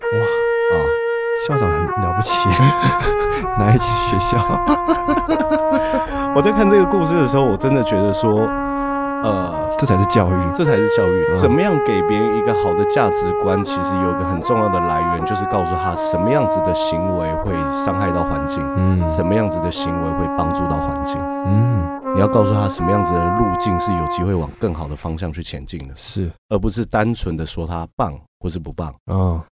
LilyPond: \new Staff \with { instrumentName = "trombone" } { \time 4/4 \tempo 4 = 79 ais'2 gis'8 fis'8 f'4 | gis'8 fis'8 f'2 dis'4 | cis'2 dis'4 cis'4~ | cis'8 dis'8 f'8 cis'8 ais'4 gis'4~ |
gis'2 cis'4 f'4 | fis'4 dis'2 cis'4~ | cis'4 dis'4 cis'2~ | cis'4 c'4 f'2 | }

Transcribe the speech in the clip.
哇啊！校长很了不起，哪一间学校？我在看这个故事的时候，我真的觉得说，呃，这才是教育，这才是教育。怎么样给别人一个好的价值观？其实有一个很重要的来源，就是告诉他什么样子的行为会伤害到环境，嗯，什么样子的行为会帮助到环境，嗯，你要告诉他什么样子的路径是有机会往更好的方向去前进的，是，而不是单纯的说他棒或是不棒，嗯。